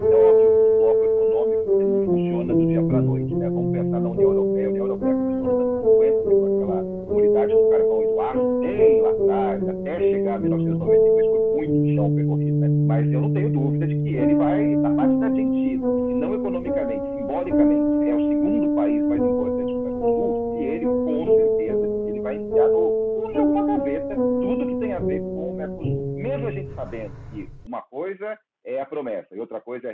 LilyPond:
\new Staff \with { instrumentName = "tuba" } { \time 4/4 \tempo 4 = 72 a2 g8 f8 e8 c8 | f4 g4 c'8 b8 a8 g8 | fis8 gis8 a4 b8 a8 g8 fis8 | g8 e8 a4 d2~ |
d4 d'4 c'4 b4 | cis'4 d'2 b4 | ais4 b8 a8 gis4 a4 | d'8 cis'8 b4 fis4 cis4 | }